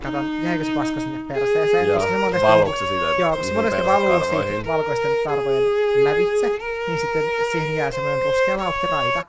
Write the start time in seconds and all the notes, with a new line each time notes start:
0.04 D#4
1.33 G#4
1.99 A#4
2.32 C5
2.66 C#5
3.31 C5
4.63 A#4
5.27 G#4
6.59 A#4
7.91 C5
8.59 C#5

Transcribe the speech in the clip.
katson, jäikö se paska sinne perseeseen. Joo, koska se monesti, valuuko se siitä Joo, kun se monesti valuu siitä valkoisten karvojen lävitse, niin sitten siihen jää semmoinen ruskea vauhtiraita.